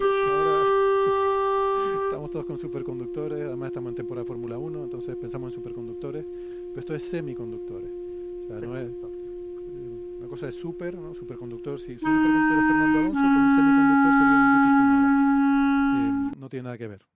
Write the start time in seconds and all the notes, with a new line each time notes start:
0.00 G4
2.17 F4
12.01 D#4
13.11 C#4